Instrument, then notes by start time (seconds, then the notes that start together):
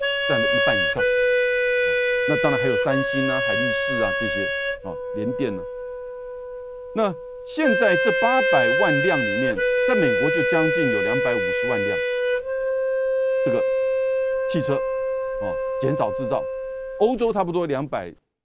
clarinet
0.00 C#5
0.97 B4
2.88 C#5
4.77 B4
7.62 C5
9.56 B4
12.41 C5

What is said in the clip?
占了一半以上，啊，那当然还有三星啊、海力士啊这些啊，联电呢。那现在这八百万辆里面，在美国就将近有两百五十万辆，这个汽车啊减少制造，欧洲差不多两百